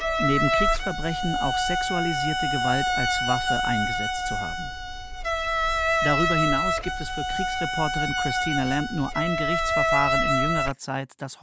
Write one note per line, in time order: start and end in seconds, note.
0.00 0.78 E5
0.79 5.23 F#5
5.23 6.79 E5
6.82 9.14 F#5
9.14 10.70 E5